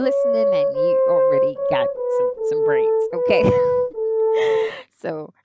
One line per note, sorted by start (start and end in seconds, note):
0.00 0.74 C#5
0.74 1.53 C5
1.54 1.94 C#5
1.95 2.34 B4
2.37 3.10 A4
3.10 3.89 B4
3.94 4.70 A4